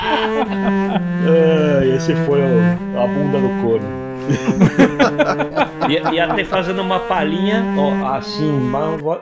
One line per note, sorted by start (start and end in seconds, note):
0.01 0.46 A3
0.46 0.91 G3
0.91 1.83 F3
1.85 2.31 E3
2.31 2.77 F3
2.77 3.69 G3
3.69 4.61 C3
4.61 5.51 D3
5.51 6.44 D#3
6.46 7.15 A#3
7.16 8.06 G3
8.06 8.98 G#3